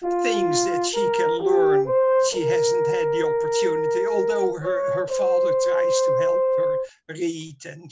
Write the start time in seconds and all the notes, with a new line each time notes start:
0.02 F4
0.93 A#4
1.40 G4
1.85 C5
2.32 A#4
4.61 C#5
5.08 C5